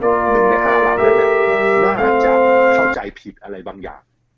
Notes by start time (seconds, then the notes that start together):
0.00 A#3 F4 A#4 D5
0.97 A3 G4 E5
1.47 G3
1.96 A3 C4 C5 F5